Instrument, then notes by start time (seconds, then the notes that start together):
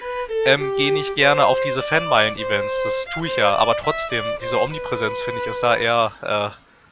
violin
0.00 B4
0.28 A4
0.58 G4
1.19 C5
1.77 D5
2.37 C5
3.06 F5
3.24 C5
3.52 D5
3.83 E5
4.09 D5
4.39 C5
4.69 B4